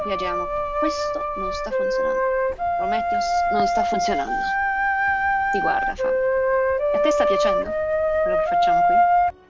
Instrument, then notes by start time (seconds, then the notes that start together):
flute
0.00 D5
1.70 C5
2.57 F5
4.25 G5
5.97 C5
6.79 D5
7.64 D#5
8.46 F5